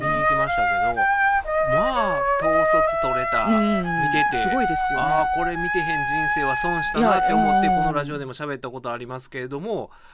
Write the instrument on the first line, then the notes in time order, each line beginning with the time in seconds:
flute
0.00 D#5
0.46 F5
0.95 G5
1.44 D#5
1.94 C#5
2.41 D#5
2.86 E5
3.84 G#5
4.31 F#5
5.52 G#5
6.97 F#5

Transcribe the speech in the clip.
見に行きましたけど、まあ統率取れた、うん。見てて。すごいですよね。ああこれ見てへん人生は損したなって思ってこのラジオでも喋ったことありますけれども